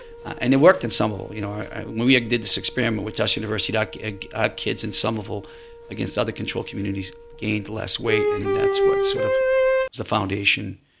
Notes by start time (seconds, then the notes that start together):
0.00 A#4
8.05 G#4
8.43 G4
9.16 C5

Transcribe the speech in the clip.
uh, and it worked in Somerville. You know, I, I- when we did this experiment with Tufts University, our, our kids in Somerville against other control communities gained less weight, and that's what sort of was the foundation